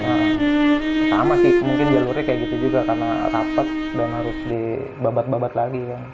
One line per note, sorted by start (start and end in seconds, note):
0.00 0.38 D#4
0.38 0.80 D4
0.80 1.22 D#4
1.22 1.64 F4
1.64 2.05 D4
2.08 4.53 D#4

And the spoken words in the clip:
Heeh. Sama sih mungkin jalurnya kayak gitu juga karena rapat dan harus dibabat-babat lagi kan.